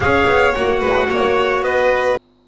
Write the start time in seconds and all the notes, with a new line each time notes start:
0.00 C#4 G#4 C#5 F5
0.26 B3
0.54 A#3 F#4 F#5
0.79 G#3 B4
1.09 A#3 C#5
1.61 B3 B4 D#5